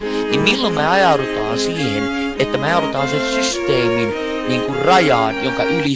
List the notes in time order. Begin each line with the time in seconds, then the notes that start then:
0.00 G#3 C4 D#4 G#4
0.29 G3 A#3
0.57 G#3 C4 G#4 D#5
0.88 A#3 C#4
1.15 C4 D#4
1.46 G#3 C4
1.75 C#4 F5
2.34 G#3 D#4 D#5
2.63 C#4 A#4
2.93 A3 C4 C5 F5
3.50 A#3 F4 A#4 C#5
4.11 C4 D#4 D#5
4.42 G#4
4.69 C#4 F5
5.00 C4
5.14 C#4
5.28 A#3 A#4 G5